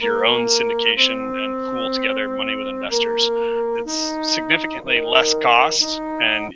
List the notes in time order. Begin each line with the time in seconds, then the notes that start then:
0.00 A#3
0.95 C4
2.89 A#3
3.84 D#4
4.85 D#3
5.79 D#4